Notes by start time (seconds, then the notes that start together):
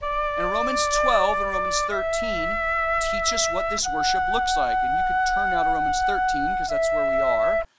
0.01 D5
1.90 E5
3.82 F#5
6.68 E5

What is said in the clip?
And Romans 12 and Romans 13 teach us what this worship looks like. And you could turn now to Romans 13 because that's where we are.